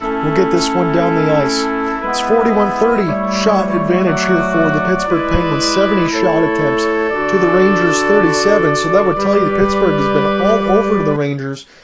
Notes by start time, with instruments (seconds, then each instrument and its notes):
0.00 bassoon A3, clarinet C#4, oboe E4, flute A4
2.00 bassoon G#3, clarinet B3, flute B4
3.05 bassoon G3, clarinet A3, flute C#5
4.06 bassoon F#3, oboe F#4, flute D5
5.07 bassoon G#3, clarinet E4, oboe B4
6.11 bassoon A3, oboe A4, flute C#5
7.09 bassoon D3, clarinet F#4, flute D5
9.15 bassoon G3, clarinet G4, oboe B4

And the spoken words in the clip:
will get this one down the ice. It's 41 30 shot advantage here for the Pittsburgh Penguins. 70 shot attempts to the Rangers 37. So that would tell you Pittsburgh has been all over the Rangers